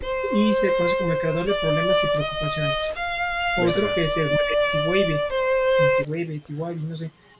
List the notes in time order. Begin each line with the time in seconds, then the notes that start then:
0.02 C5
1.46 D5
2.19 D#5
2.95 F5
3.67 D5
5.30 C5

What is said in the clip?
Y se conoce como el creador de problemas y preocupaciones. Otro Verga. que es el tiwaibe, no sé.